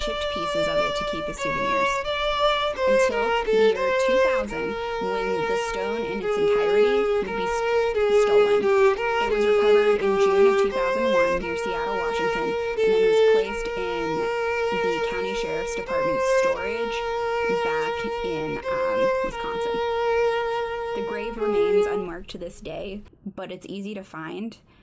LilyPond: \new Staff \with { instrumentName = "violin" } { \time 4/4 \tempo 4 = 87 d''2 cis''4 d''4 | c''8 ais'8 a'8 c''4 ais'4.~ | ais'4 gis'4. ais'4 gis'8~ | gis'8 g'8 ais'8 gis'4 g'4 c''8~ |
c''8 ais'2 a'4 ais'8~ | ais'2. c''4 | ais'2. c''4 | ais'2. gis'4 | }